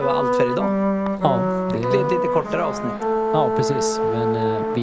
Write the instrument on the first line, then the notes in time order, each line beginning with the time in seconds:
bassoon
0.00 B3
0.58 G3
1.19 F#3
1.81 B3
2.43 G#3
2.99 A3